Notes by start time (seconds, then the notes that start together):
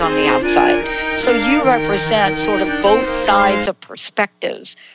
0.00 C4 D#4 G#4 C5
0.40 D4 F4 A#4 G#5
0.83 D#4 G5
1.23 A#3 D4 F5
1.63 D#3 D#4 G5
2.46 D#4
2.66 D4
2.84 C4 C5
3.04 A#3
3.28 G#3 F5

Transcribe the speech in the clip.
on the outside. So you represent sort of both sides of perspectives,